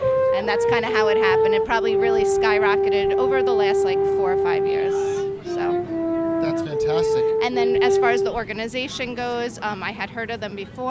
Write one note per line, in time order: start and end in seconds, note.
0.00 0.42 C5
0.43 0.84 A#4
0.85 1.69 A4
1.69 5.44 G4
5.44 5.85 F4
5.85 6.69 E4
6.69 7.52 A4
7.52 8.35 G4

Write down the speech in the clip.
And that's kind of how it happened. It probably really skyrocketed over the last like four or five years. So. That's fantastic. And then, as far as the organization goes, um, I had heard of them before.